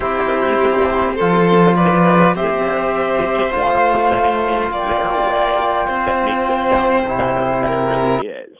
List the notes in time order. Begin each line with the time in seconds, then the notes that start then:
0.00 C4 E4 G4 C5
1.15 F3 F4 A4
1.75 B4 D5
2.35 C4 G4 C5 E5
3.50 A3 F4 F5
4.70 A#3 D5 G5
5.87 C4 C5
7.07 C3 E4
7.66 A#4